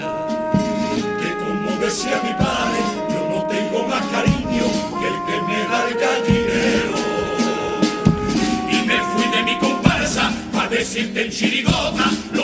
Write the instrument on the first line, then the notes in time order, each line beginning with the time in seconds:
trombone
0.00 D#4
0.99 G#4
1.98 F#4
2.46 F4
2.95 D#4
3.96 C#4
4.42 D#4
4.93 F4
5.91 A#4
6.91 G#4
8.37 F#4
8.87 F4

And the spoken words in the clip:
Que como decía mi padre, yo no tengo más cariño que el que me da el gallinero me fui de mi comparsa a decirte en chirigota